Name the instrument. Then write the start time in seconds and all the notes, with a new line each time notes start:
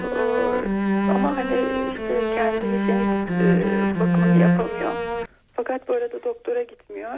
cello
0.00 B3
0.63 G3
1.28 C4
1.97 A3
2.61 G3
3.28 F3
3.62 G3
3.94 F3
4.60 A#3